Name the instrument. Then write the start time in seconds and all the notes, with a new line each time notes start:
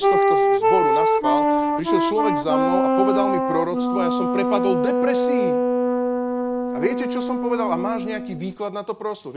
saxophone
0.01 G4
0.59 A4
1.20 D4
1.82 E4
2.13 D4
2.45 C4
3.66 B3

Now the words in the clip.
z tohto zboru na schvál, prišiel človek za mnou a povedal mi proroctvo a ja som prepadol depresii. A viete, čo som povedal? A máš nejaký výklad na to proroctvo?